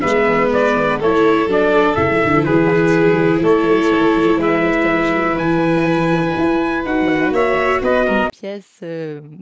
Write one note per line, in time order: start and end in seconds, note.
0.00 1.00 G#3
0.00 1.00 B3
0.00 0.99 B4
0.00 0.49 E5
0.52 1.01 D5
1.00 1.47 A3
1.00 1.49 E4
1.00 2.45 A4
1.00 1.50 C#5
1.47 1.95 F#3
1.47 1.96 D4
1.47 1.95 D5
1.95 2.21 C#3
1.95 6.84 E4
1.95 2.43 E5
2.24 2.47 D3
2.44 3.42 E3
2.44 3.42 G#4
2.44 3.41 B4
3.42 4.38 A3
3.42 4.40 A4
3.42 4.41 C#5
4.38 5.34 G#3
4.38 7.33 B4
4.38 5.37 E5
5.34 6.32 E3
5.34 6.84 G#5
6.37 6.85 E4
6.84 7.32 D#4
6.84 8.30 F#4
6.84 7.33 F#5
7.32 7.80 A#3
7.32 7.82 C#5
7.32 7.82 E5
7.81 8.30 B3
7.81 8.06 B4
7.81 8.30 D#5
8.06 8.30 A#4